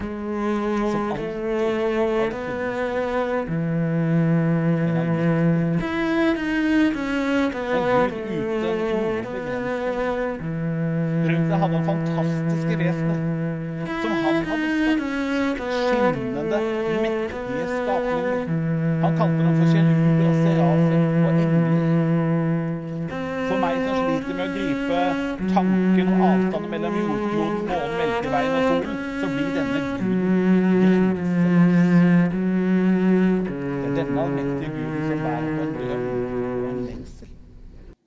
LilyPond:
\new Staff \with { instrumentName = "cello" } { \time 4/4 \tempo 4 = 52 gis4 a4 b4 e4~ | e4 e'8 dis'8 cis'8 b8 a4 | b4 e2. | e'8 dis'8 cis'8 b8 a4 b4 |
e1 | c'4 cis'4 fis4 gis4 | ais8 c'8 cis'4 fis4 f4 | fis4 cis4 dis4 b,4 | }